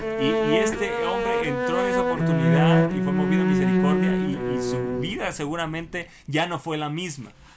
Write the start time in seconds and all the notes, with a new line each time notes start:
0.00 A3
0.74 A#3
1.45 B3
2.19 E3
2.89 F#3
4.34 B2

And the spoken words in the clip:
Y, y este hombre entró en esa oportunidad y fue movido a misericordia y, y su vida seguramente ya no fue la misma.